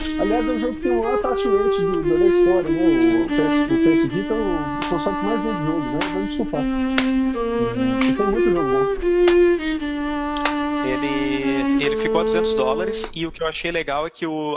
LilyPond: \new Staff \with { instrumentName = "viola" } { \time 4/4 \tempo 4 = 147 dis'2 f'8 gis'8 g'4~ | g'4 f'4. e'4. | d'4 e'4 d'2~ | d'1 |
c'2 ais4 c'4 | g'8 f'8 g'4 f'4. dis'8 | d'1 | cis'4 a2. | }